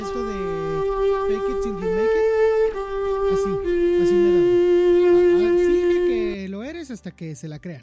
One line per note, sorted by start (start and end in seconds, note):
0.00 1.81 G4
1.81 2.72 A4
2.74 3.64 G4
3.64 6.34 F4